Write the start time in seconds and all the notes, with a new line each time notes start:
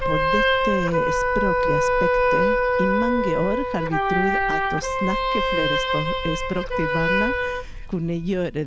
0.00 C5
0.91 B4
3.90 G4
4.82 C5
6.70 B4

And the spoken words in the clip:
på dette språklige aspektet, i mange år har vi trodd at å snakke flere språk til barna kunne gjøre